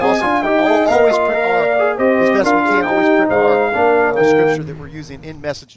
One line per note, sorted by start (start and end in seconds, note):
0.00 0.22 C4
0.00 0.20 G#4
0.00 0.22 D#5
0.00 0.43 G#5
0.20 0.44 D4
0.20 0.42 F4
0.20 0.41 F5
0.41 0.88 D#4
0.41 0.65 G4
0.41 1.51 D#5
0.41 0.87 G5
0.65 0.87 G#4
0.87 1.98 A#3
0.87 1.10 A#4
0.87 1.97 F5
1.10 1.32 F4
1.32 1.76 A#4
1.52 1.96 D5
1.78 1.98 G#4
1.96 2.42 C4
1.96 2.42 G4
1.96 2.40 C5
1.96 2.41 D#5
2.41 2.85 D4
2.41 2.84 F4
2.41 2.63 A#4
2.41 2.82 F5
2.65 2.86 G#4
2.82 3.72 D#4
2.82 3.29 D#4
2.82 3.28 G4
2.82 3.26 G5
3.28 3.73 G#3
3.28 3.72 C5
3.28 4.15 F5
3.73 4.17 A#3
3.73 4.15 D4
3.73 4.61 A#4
4.15 4.60 D#3
4.15 4.59 A#3
4.15 4.59 G5